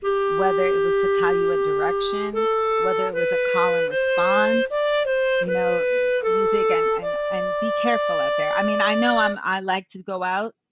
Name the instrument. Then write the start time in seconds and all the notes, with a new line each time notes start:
clarinet
0.02 G4
2.33 A4
3.12 B4
3.90 C5
4.70 D5
5.05 C5
5.47 B4
6.23 A4
7.01 D5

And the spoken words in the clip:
whether it was to tell you a direction, whether it was a call and response you know music and and and be careful out there. I mean i know i'm i like to go out